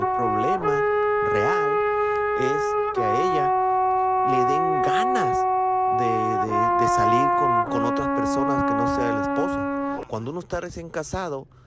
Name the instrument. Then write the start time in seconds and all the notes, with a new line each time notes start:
trombone
0.00 F#4
0.63 G#4
2.95 F#4
6.49 F4
7.66 C#4